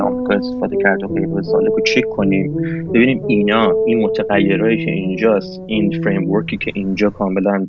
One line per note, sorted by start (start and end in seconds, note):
0.00 0.70 B3
0.70 1.06 G3
1.08 1.44 E3
1.46 2.17 A3
2.18 2.51 D3
2.51 2.86 E3
2.87 3.21 F#3
3.21 3.57 G#3
3.59 4.31 A3
4.32 5.00 E3
5.00 5.71 F#3
5.72 6.43 E3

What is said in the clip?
آمریکا استفاده کرده و غیره و سالک رو چک کنیم. ببینیم اینا این متغیرهایی که اینجاست این فریم که اینجا کاملا